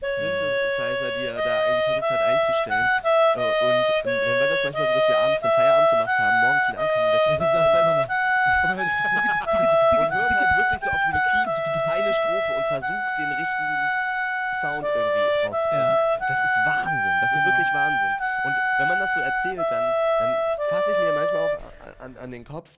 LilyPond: \new Staff \with { instrumentName = "clarinet" } { \time 4/4 \tempo 4 = 89 cis''2 dis''4 e''4 | fis''8 e''8 dis''4 cis''4 dis''4 | e''4 fis''4 dis''4 e''4 | fis''4 gis''4 e''4 fis''4 |
g''8 fis''8 e''2 fis''4~ | fis''2 d''4 e''4 | fis''4 g''2 fis''4~ | fis''4 e''4. d''4. | }